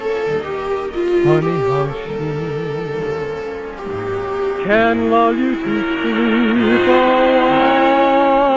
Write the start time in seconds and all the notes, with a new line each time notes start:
0.00 A4
0.42 G4
0.94 F4
1.41 G4
1.88 A4
3.78 G4
4.70 E4
6.59 F4
7.03 E4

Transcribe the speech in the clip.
Funny how she can lull you to sleep. Oh,